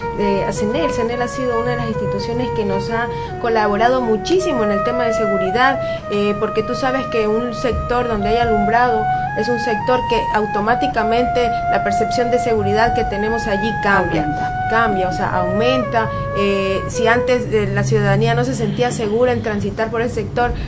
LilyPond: \new Staff \with { instrumentName = "flute" } { \time 4/4 \tempo 4 = 110 ais'4 b'4 cis''4. b'8 | ais'2 fis'2 | dis''4 e''4 fis''8 e''8 dis''4~ | dis''2. f''4 |
fis''4 gis''4 ais''4 gis''8 fis''8 | f''2. fis''4 | gis''2 fis''2 | dis''4 cis''2 b'4 | }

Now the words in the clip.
eh, a CENEL. CENEL ha sido una de las instituciones que nos ha colaborado muchísimo en el tema de seguridad, eh, porque tú sabes que un sector donde hay alumbrado es un sector que automáticamente la percepción de seguridad que tenemos allí cambia cambia, o sea, aumenta. Eh, si antes eh, la ciudadanía no se sentía segura en transitar por el sector,